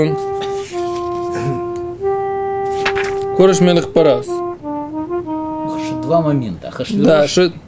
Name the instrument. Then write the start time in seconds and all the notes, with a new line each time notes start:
saxophone
0.00 G4
0.67 F4
1.97 G4
3.92 G#4
4.22 F4
4.59 D4
4.89 D#4
5.06 F4
5.21 D#4